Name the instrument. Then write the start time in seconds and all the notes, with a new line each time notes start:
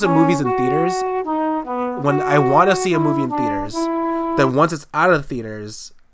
saxophone
0.02 C#4
0.42 F#4
1.23 D#4
1.63 B3
2.06 F#4
2.88 E4
3.27 D4
3.70 E4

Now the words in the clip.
to movies in theaters, when I want to see a movie in theaters, then once it's out of the theaters,